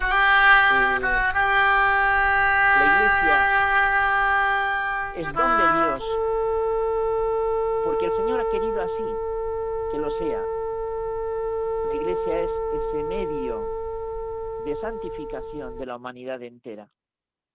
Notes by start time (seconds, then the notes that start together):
0.00 G4
1.02 F#4
1.33 G4
5.33 E4
5.99 A4